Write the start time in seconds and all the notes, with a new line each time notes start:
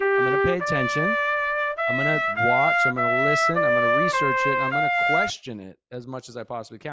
0.00 G4
0.60 D5
1.76 E5
2.36 F5
2.96 E5
3.54 D5
4.13 C5
4.71 F5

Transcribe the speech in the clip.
I'm going to pay attention. I'm going to watch, I'm going to listen, I'm going to research it, I'm going to question it as much as I possibly can.